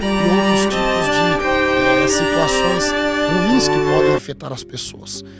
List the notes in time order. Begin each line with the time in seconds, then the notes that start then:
0.00 G3 G4 D5 A#5
0.70 C4 D#5 A5
1.04 D4 D5
1.39 D#4 C5 G5
2.09 D4 D5 A#5
2.45 C4
2.78 D4 A5
3.49 D3 F#4
3.86 C5